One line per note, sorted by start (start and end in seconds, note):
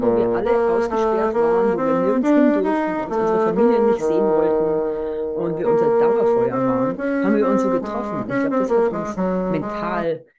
0.00 0.42 A#2
0.44 0.88 A#3
0.89 1.33 A3
1.33 1.76 A#3
1.76 2.20 C4
2.22 2.63 D4
2.63 3.07 D#4
3.09 3.53 A3
3.54 3.98 A#3
3.98 5.63 D#3
5.63 6.50 A#3
6.50 6.94 C4
6.97 7.40 C#4
7.40 7.81 C4
7.81 8.25 G#3
8.28 8.50 C#4
8.50 8.68 C4
8.68 8.90 A#3
8.92 9.14 G#3
9.16 9.60 F#3
9.60 10.04 G#3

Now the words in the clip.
wo wir alle ausgesperrt waren, wo wir nirgends hin durften, wo uns unsere Familien nicht sehen wollten und wir unter Dauerfeuer waren, haben wir uns so getroffen. Und ich glaube, das hat uns mental